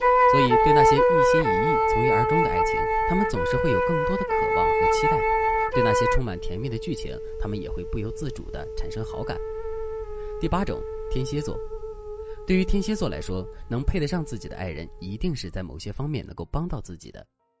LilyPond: \new Staff \with { instrumentName = "flute" } { \time 4/4 \tempo 4 = 126 b'4 a'4 b'4 a'4~ | a'2. b'4~ | b'4 a'2. | b'4 a'2.~ |
a'1~ | a'1~ | a'1~ | a'1 | }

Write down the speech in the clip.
所以，对那些一心一意、从一而终的爱情，他们总是会有更多的渴望和期待；对那些充满甜蜜的剧情，他们也会不由自主的产生好感。第八种，天蝎座。对于天蝎座来说，能配得上自己的爱人，一定是在某些方面能够帮到自己的。